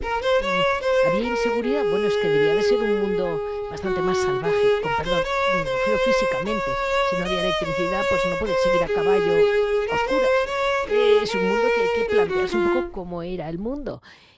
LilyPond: \new Staff \with { instrumentName = "violin" } { \time 4/4 \tempo 4 = 149 ais'8 c''8 cis''4 c''4 ais'4 | gis'1~ | gis'4. fis'4. gis'4 | ais'8 c''8 cis''4 c''2 |
cis''2 dis''4 cis''4~ | cis''4 c''4 gis'2~ | gis'8 ais'8 c''4 cis''4 gis'4 | ais'2 gis'8 fis'8 f'4 | }